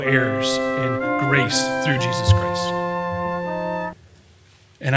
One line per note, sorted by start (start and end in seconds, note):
0.00 1.01 C4
0.00 1.00 G4
0.00 1.22 C5
0.00 1.00 E5
1.00 1.50 D4
1.00 1.49 F4
1.00 1.49 F5
1.25 1.49 B4
1.49 1.97 C4
1.49 1.96 E4
1.49 3.93 C5
1.49 1.97 G5
1.96 3.92 F3
1.96 3.42 F4
1.96 3.93 A5
3.45 3.93 D#4